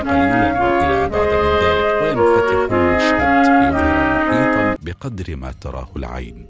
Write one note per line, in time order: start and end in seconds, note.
0.00 0.26 C#4
0.00 0.57 C#4
0.00 0.54 G#4
0.00 1.09 F5
0.28 0.54 D#4
0.54 1.09 C#3
0.54 0.83 F4
0.54 1.06 C#5
0.85 1.10 G4
1.09 2.15 G#3
1.09 2.14 G#4
1.09 2.14 C5
1.09 2.14 D#5
2.14 2.68 A#3
2.14 2.40 F4
2.14 2.67 A#4
2.14 2.67 C#5
2.43 2.69 F#4
2.68 3.19 C4
2.68 2.95 F4
2.68 3.72 G#4
2.68 3.20 D#5
2.96 3.21 D#4
3.19 4.25 C#4
3.19 3.71 C#4
3.19 3.70 F5
3.70 4.76 D#4
3.70 4.25 G4
3.70 4.76 D#5
4.25 4.76 C4
4.25 4.76 G#4